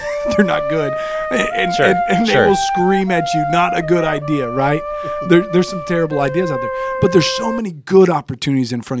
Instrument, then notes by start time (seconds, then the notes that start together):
flute
0.00 D5
0.76 D#5
1.50 F5
2.27 G5
3.06 F5
3.80 D#5
4.20 D5
6.10 C5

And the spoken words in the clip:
they're not good, and and, Sure, and, and they sure. will scream at you, not a good idea, right? there, there's some terrible ideas out there, but there's so many good opportunities in front